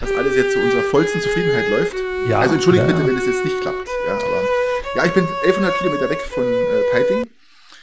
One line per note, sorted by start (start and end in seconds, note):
0.04 0.94 G4
0.94 1.90 G#4
1.92 3.85 F#4
3.86 4.83 B4
4.83 6.28 C#5
6.31 7.24 B4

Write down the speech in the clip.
Dass alles jetzt zu unserer vollsten Zufriedenheit läuft. Ja. Also entschuldigt ja. bitte, wenn es jetzt nicht klappt. Ja, aber ja, ich bin 1100 Kilometer weg von äh, Peiting